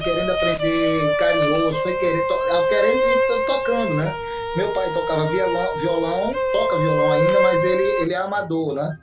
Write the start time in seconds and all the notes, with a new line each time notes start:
0.00 D#5
0.58 D5
1.72 C5
4.04 A#4
6.33 C5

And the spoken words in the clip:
querendo aprender carinhoso, foi querendo, to, querendo ir tocando, né? Meu pai tocava violão, violão, toca violão ainda, mas ele, ele é amador, né?